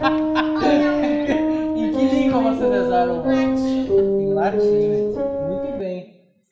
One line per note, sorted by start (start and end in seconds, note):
0.00 0.63 D#4
0.65 1.29 D4
1.30 1.93 D#4
1.93 2.57 C4
2.60 3.23 B3
3.23 3.87 C4
3.88 4.50 G3
4.50 5.14 G#3
5.15 5.79 C#4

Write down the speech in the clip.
reza. Em que língua vocês rezaram antes? Em latim. Muito bem.